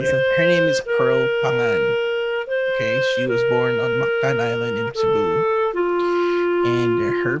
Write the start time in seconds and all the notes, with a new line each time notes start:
0.00 C5
0.85 A#4
2.47 C5
3.28 A#4
4.94 A4
5.73 F4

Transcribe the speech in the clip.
listen. her name is Pearl Pangan. Okay, she was born on Mactan Island in Cebu, and her